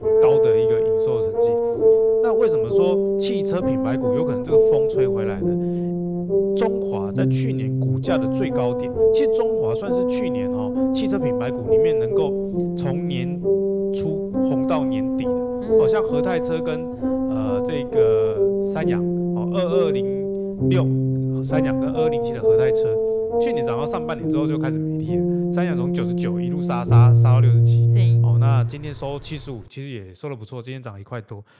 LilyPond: \new Staff \with { instrumentName = "tuba" } { \time 4/4 \tempo 4 = 67 a4. ais8 a4 g4 | c'8 b8 a8 g8 f4 g4 | c4 c'8 b8 a4 b4 | c'8 b8 a8 g8 f4 g4 |
c'4 b8 a8 b4 c'8 b8 | a8 g8 f4 g4 c4 | c'8 ais8 a4 ais4 dis4 | f2 ais,2 | }